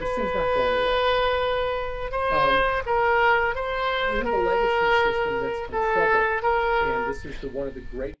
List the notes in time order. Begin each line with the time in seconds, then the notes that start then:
0.00 B4
2.11 C5
2.85 A#4
3.55 C5
4.24 A#4
5.72 A4
6.42 A#4